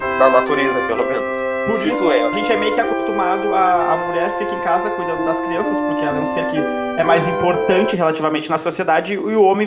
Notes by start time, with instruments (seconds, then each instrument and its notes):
0.00 tuba C4, trombone E4, horn G4, trumpet C5
0.46 trombone F4, trumpet D5
0.92 trombone G4, horn C5, trumpet E5
1.85 tuba D4, trombone F4, horn B4, trumpet F5
2.10 horn C5
2.38 horn B4
2.79 tuba E4, trombone G4, horn C5, trumpet G5
3.72 trombone F4, tuba F4
3.78 trumpet A5
5.15 tuba E4
5.62 tuba D4, horn D5
6.09 tuba C4
6.54 tuba B3, trombone G4, trumpet G5
7.01 tuba G3, trombone F4, horn B4
7.48 tuba A3, trombone E4, horn C5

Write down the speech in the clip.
na natureza, pelo menos. Por Se isso, é... a gente é meio que acostumado a, a mulher fica em casa cuidando das crianças, porque ela é um ser que é mais importante relativamente na sociedade, e o homem